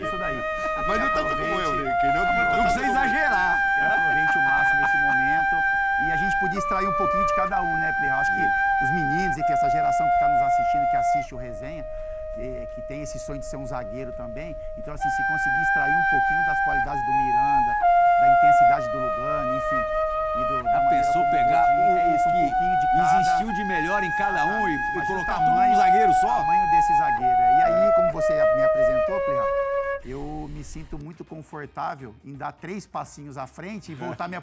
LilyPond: \new Staff \with { instrumentName = "flute" } { \time 4/4 \tempo 4 = 64 dis''2 f''4 g''4~ | g''2. d''4 | g''2 f''2 | dis''1 |
g''2 gis''4 f''4 | dis''2 f''2 | fis''4 gis''2 fis''4 | gis''4 fis''8 e''8 dis''4 cis''4 | }